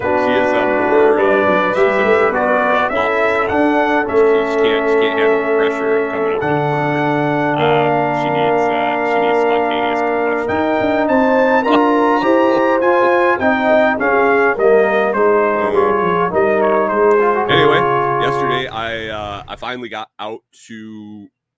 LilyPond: <<
  \new Staff \with { instrumentName = "trumpet" } { \time 4/4 \tempo 4 = 103 b'2 d''4 e''4 | d''4 e''4 fis''4 e''4~ | e''2. fis''4~ | fis''4 f''2.~ |
f''2 g''4 a''4 | ais''2 gis''4 g''4 | f''4 dis''4 c''4 cis''4 | dis''8 cis''8 c''4 cis''2 | }
  \new Staff \with { instrumentName = "horn" } { \time 4/4 fis'2 b'2~ | b'4 a'2.~ | a'1~ | a'4 ais'2.~ |
ais'2. c''4 | ais'4 c''2 dis''4 | gis'4 ais'4 gis'2 | ais'4 gis'2. | }
  \new Staff \with { instrumentName = "trombone" } { \time 4/4 d'2. g'4 | fis'4 e'4 d'4 cis'4~ | cis'2. d'4~ | d'1~ |
d'2 dis'2 | f'4 g'4 f'4 dis'4 | cis'4 ais4 dis'4 f'4 | dis'4. f'16 fis'16 f'2 | }
  \new Staff \with { instrumentName = "tuba" } { \time 4/4 b4. a8 g8 fis8 g8 a8 | b4 cis'4 d'4 a4~ | a2. d4~ | d4 ais2.~ |
ais2 dis'8 d'8 c'4 | d'4 e'4 f'4 c'4 | cis'4 g4 gis4 g8 f8 | g4 gis4 cis2 | }
>>